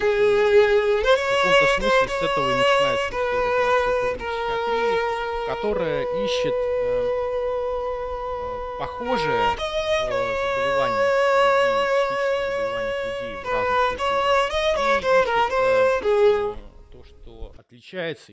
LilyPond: \new Staff \with { instrumentName = "violin" } { \time 4/4 \tempo 4 = 116 gis'2 c''16 cis''4~ cis''16 c''8 | cis''2 b'2 | ais'2. b'4~ | b'1~ |
b'4. ais'4 dis''4 cis''8~ | cis''1~ | cis''2 b'4 cis''4 | dis''8 cis''8 c''8 ais'8 c''4 gis'4 | }